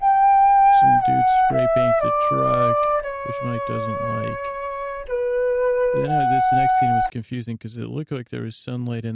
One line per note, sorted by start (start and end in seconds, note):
0.00 1.00 G5
1.00 1.51 F#5
1.52 2.00 E5
2.00 3.02 D5
3.02 5.05 C#5
5.08 6.06 B4
6.06 7.07 F#5